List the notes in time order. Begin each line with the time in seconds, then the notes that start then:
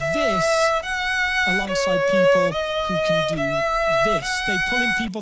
0.00 E5
0.82 F#5
1.67 C#5
2.51 D#5
3.36 E5
4.21 F#5